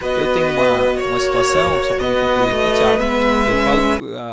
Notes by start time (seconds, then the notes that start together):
0.01 B3 F#4 B4 D#5
0.96 A#3 C#5
1.99 B3 B4 D#5
2.50 A3
2.98 G#3 B3 E5
3.50 C#4